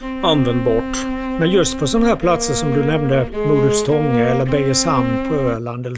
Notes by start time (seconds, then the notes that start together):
0.01 C4
2.20 A#3
3.32 G#3
3.89 A#3
4.46 C4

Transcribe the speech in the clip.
användbart. Men just på sådana här platser som du nämnde, Modustånge eller Bejershamn på Öland eller